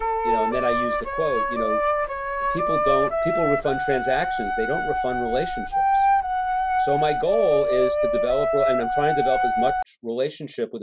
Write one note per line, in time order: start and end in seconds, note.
0.00 0.51 A4
0.51 1.02 D5
1.04 1.55 C#5
1.55 2.06 D5
2.08 2.57 C#5
2.57 3.09 D5
3.10 3.61 E5
3.63 5.70 F#5
5.71 6.21 G5
6.21 7.25 F#5
7.25 8.28 D5
8.28 8.80 E5
8.80 9.83 F#5